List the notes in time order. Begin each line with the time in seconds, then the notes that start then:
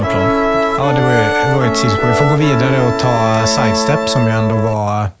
0.00 C#4 E4 A4 E5
0.81 D4 F#5
1.59 A3 C#4 E5
1.96 B3 D4
2.35 C#4 E4 A5
3.18 A3 C#5